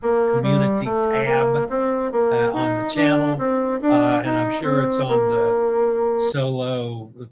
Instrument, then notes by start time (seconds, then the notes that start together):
bassoon
0.02 A#3
0.42 G3
0.84 A3
1.25 A#3
1.69 C4
2.11 A#3
2.53 D#4
2.94 D4
3.38 C4
3.81 D4
4.24 D#4
4.63 C4
5.08 A#3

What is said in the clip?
community tab uh, on the channel, and I'm sure it's on the solo